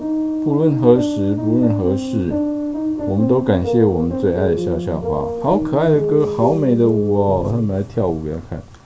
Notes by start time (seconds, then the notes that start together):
0.00 D#4
0.95 D4
1.37 D#4
1.60 D4
1.83 C4
2.30 D4
2.73 D#4
2.98 D4
3.17 C4
3.63 A#3
4.10 C4
4.34 G#3
4.56 F3
5.02 A#3
5.46 D#3
5.94 G#3
6.38 G3
6.82 G#3
7.27 C#3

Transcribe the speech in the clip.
不论何时，不论何事，我们都感谢我们最爱的笑笑花。好可爱的歌，好美的舞哦！他们来跳舞给他看。